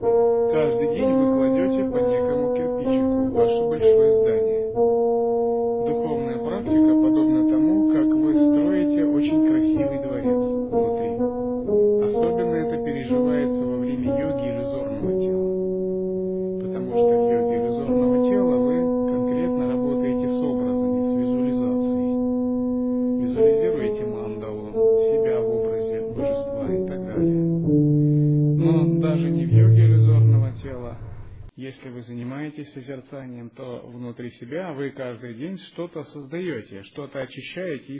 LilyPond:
\new Staff \with { instrumentName = "tuba" } { \time 4/4 \tempo 4 = 63 ais4 c'4 b4 c'8 ais8 | a4 ais2 dis'4~ | dis'8. d'4 dis'8 cis'8 b8 ais8 b16~ | b16 gis8 ais4 b4 cis'4 fis16~ |
fis4.~ fis16 ais4 b4~ b16~ | b1~ | b8 a8 gis4 a4. cis'8 | fis8 e8 d4 e4 a,4 | }